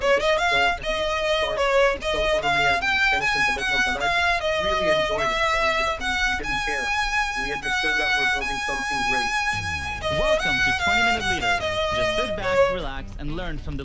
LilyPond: \new Staff \with { instrumentName = "violin" } { \time 4/4 \tempo 4 = 150 cis''8 dis''8 f''4 dis''2 | cis''4 dis''4 f''4 g''4 | gis''4 fis''4 f''4 dis''4~ | dis''4 e''2 fis''4 |
gis''2. fis''4~ | fis''4 gis''2.~ | gis''4 dis''4 fis''4 f''4 | fis''8 f''8 dis''2 cis''4 | }